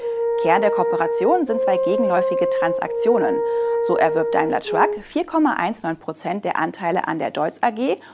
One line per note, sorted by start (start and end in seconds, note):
0.00 1.43 A#4
1.46 2.86 C5
2.86 4.64 A#4
4.64 5.00 G#4